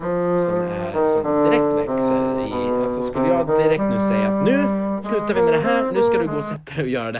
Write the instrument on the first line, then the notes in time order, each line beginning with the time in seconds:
bassoon
0.00 F3
0.92 D#3
1.22 D3
1.85 C3
2.49 B2
3.13 C3
3.46 D#3
3.76 G3
5.03 G#3
5.33 A#3
5.62 C4
5.93 A#3
6.25 G#3